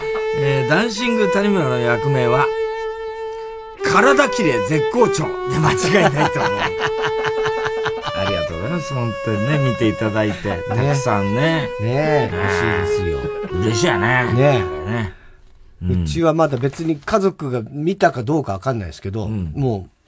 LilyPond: \new Staff \with { instrumentName = "violin" } { \time 4/4 \tempo 4 = 127 a'2 b'4 a'4~ | a'1 | g'4 b'4 a'8 g'8 fis'4~ | fis'4 b'4 a'2~ |
a'4 d''4 cis''2~ | cis''2 b'2~ | b'4. a'8 gis'2~ | gis'8 fis'8 f'4 fis'2 | }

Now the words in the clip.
えーダンシング谷村の役名は、体綺麗絶好調で間違いないと思う。ありがとうございます。本当にね、見ていただいて、たくさんね。ねえ、嬉しいですよ。嬉しいよね。ねこれね。うちはまだ別に家族が見たかどうかわかんないですけど、も